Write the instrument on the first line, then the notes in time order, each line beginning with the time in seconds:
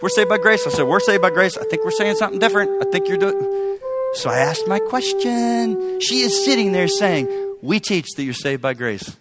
horn
0.00 B4
1.53 A4
2.26 G4
3.81 C5
4.19 B4
4.54 A4
4.93 G4
5.32 F#4
6.07 G4